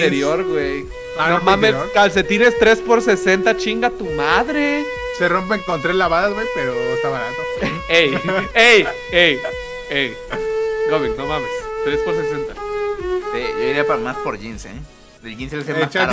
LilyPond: \new Staff \with { instrumentName = "viola" } { \time 4/4 \tempo 4 = 134 fis'2 b'2~ | b'4 ais'4 fis'2~ | fis'4 ais'4 b'2 | cis''2 b'4 ais'4 |
b'4 cis''2 b'4~ | b'2. a'4~ | a'4 b'4 a'2 | gis'4 fis'8 gis'8 a'4. gis'8 | }